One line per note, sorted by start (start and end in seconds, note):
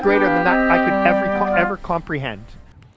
0.00 0.44 B3
0.00 0.44 D4
0.00 1.50 G4
0.00 0.21 G5
0.24 0.45 F5
0.44 1.28 C4
0.44 0.86 C4
0.44 0.88 D#5
0.88 1.72 G3
0.88 1.72 D5
1.29 1.71 B3
1.50 1.71 F4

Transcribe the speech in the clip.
greater than that I could ever, ever comprehend.